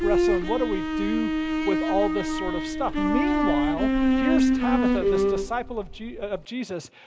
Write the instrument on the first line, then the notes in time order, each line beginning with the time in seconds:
viola
0.00 F4
0.42 D#4
2.94 D4
3.77 C4
4.60 B3
5.01 G3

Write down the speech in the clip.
wrestling, what do we do with all this sort of stuff? Meanwhile, here's Tabitha, this disciple of, of Jesus,